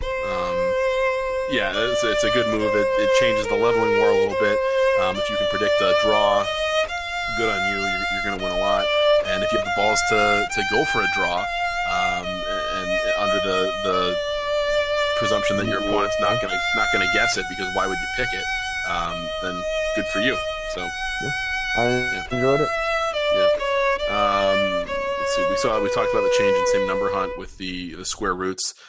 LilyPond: \new Staff \with { instrumentName = "violin" } { \time 4/4 \tempo 4 = 70 c''2 d''4 c''4 | ais'4 c''4 d''4. dis''8 | f''4.~ f''16 dis''8 d''8 dis''8 f''8.~ | f''16 g''4 f''4 dis''4.~ dis''16~ |
dis''16 d''2 dis''4 f''8.~ | f''16 fis''2 dis''4.~ dis''16~ | dis''16 fis''4.~ fis''16 e''4 d''8 cis''8 | d''4 cis''4 b'2 | }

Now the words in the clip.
um, yeah, it's, it's, a good move. It, it changes the leveling war a little bit. Um, if you can predict a draw, good on you. You're, you're going to win a lot. And if you have the balls to to go for a draw, um, and, and under the the presumption that your opponent's not going to not going to guess it because why would you pick it? Um, then good for you. So yeah, I yeah. enjoyed it. Yeah. Um, let's see. We saw we talked about the change in same number hunt with the the square roots.